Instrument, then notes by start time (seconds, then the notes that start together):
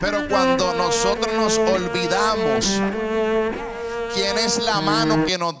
cello
0.03 D4
0.30 C4
0.59 A#3
1.16 A3
1.76 A#3
2.33 A3
2.64 G3
2.92 A3
3.55 A#3
4.73 D#3